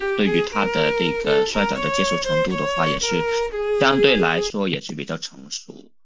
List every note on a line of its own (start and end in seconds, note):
0.00 0.23 G4
0.25 0.50 G#4
0.51 1.24 A#4
1.24 1.49 A4
1.52 1.75 A#4
1.75 2.24 C#5
2.24 2.49 C5
2.50 3.00 C#5
3.00 3.50 A#4
3.51 4.50 G#4